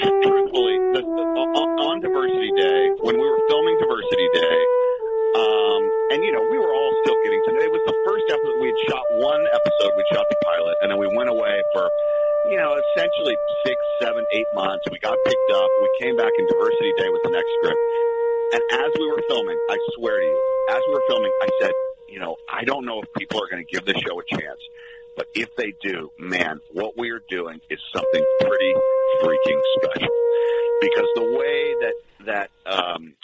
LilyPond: \new Staff \with { instrumentName = "horn" } { \time 4/4 \tempo 4 = 60 g'8 fis'8 e'4 fis'8 g'8 a'4 | b'4 a'2.~ | a'4 d''2.~ | d''2. c''4 |
ais'1 | c''2 ais'2~ | ais'1 | c''2 ais'2 | }